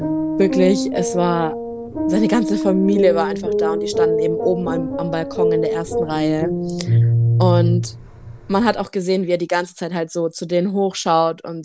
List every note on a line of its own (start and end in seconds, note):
0.00 0.49 D#4
0.49 0.93 C4
0.93 1.91 A#3
1.95 2.92 D#4
2.92 3.41 G3
3.43 3.93 G#3
3.93 4.39 A3
4.39 4.64 A#3
4.66 4.90 C4
4.90 5.35 C#4
5.35 5.85 A3
5.91 6.11 A#3
6.11 6.36 D#3
6.40 6.86 F3
6.86 7.85 A#2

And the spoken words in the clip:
wirklich, es war, seine ganze Familie war einfach da und die standen eben oben am, am Balkon in der ersten Reihe. Und man hat auch gesehen, wie er die ganze Zeit halt so zu denen hochschaut und